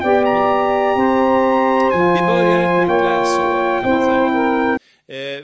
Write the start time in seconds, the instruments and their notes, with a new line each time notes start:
0.00 tuba B3, saxophone G4 D5, trumpet G5
0.24 trumpet A#5
0.95 tuba C4, saxophone C5
1.90 tuba F3, saxophone F4, trumpet G#5
2.86 tuba A#3, saxophone C#5, trumpet G5
3.82 tuba C4, saxophone E4 C5
4.32 saxophone A#4